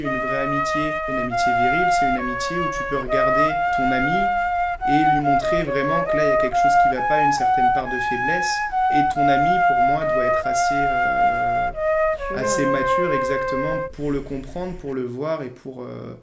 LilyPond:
\new Staff \with { instrumentName = "flute" } { \time 4/4 \tempo 4 = 138 dis''2. f''4~ | f''4 cis''2 dis''4 | f''2. fis''4 | f''8 dis''8 cis''4 dis''4 f''4 |
gis''4 fis''4 gis''2 | fis''4 f''2 dis''4 | f''2. dis''4 | cis''8 c''2.~ c''8 | }